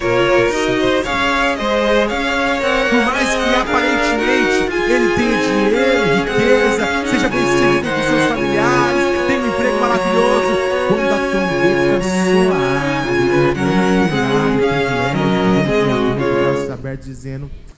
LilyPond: <<
  \new Staff \with { instrumentName = "violin" } { \time 4/4 \tempo 4 = 115 cis''4 dis''4 f''4 dis''4 | f''4 fis''4 gis''8 fis''8 f''4 | fis''4 gis''2 f''4 | fis''4 f''8 fis''8 gis''4 fis''4 |
gis''2 ais''2~ | ais''4 gis''2 ais''4 | gis''2 fis''2 | f''4 dis''2 cis''4 | }
  \new Staff \with { instrumentName = "violin" } { \time 4/4 ais'4. c''8 cis''4 c''4 | cis''2 dis''4 ais'4~ | ais'4 gis'2.~ | gis'2 cis''4 c''4 |
cis''1~ | cis''1~ | cis''4. b'8 ais'4 gis'4~ | gis'4 ais'4 gis'8 fis'8 f'4 | }
  \new Staff \with { instrumentName = "viola" } { \time 4/4 f'4 fis'4 gis'2~ | gis'4 ais'4 gis'2 | fis'4 f'4 dis'4 cis'4 | gis4 cis'8 dis'8 f'4 dis'4 |
f'2 fis'2~ | fis'2 f'4 fis'4~ | fis'8 dis'8 f'4 cis'4 c'4 | cis'2 c'4 gis4 | }
  \new Staff \with { instrumentName = "cello" } { \time 4/4 ais4 dis'4 cis'4 gis4 | cis'4 c'8 ais8 c'4 d'4 | dis'4 f'4 c'4 cis'4 | c'4 cis'4 cis4 dis4 |
cis4 cis'8 b8 ais8 gis8 fis8 gis8 | ais8 b8 cis'4 cis4 fis4 | cis'4 cis4 fis4 gis4 | cis'4 fis4 gis4 cis4 | }
>>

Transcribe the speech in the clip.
do ímpio é sempre a desgraça. Por mais que aparentemente ele tenha dinheiro, riqueza, seja bem sucedido entre os seus familiares, tenha um emprego maravilhoso, quando a trombeta soar, ele não terá o privilégio de ver o Criador de braços abertos dizendo: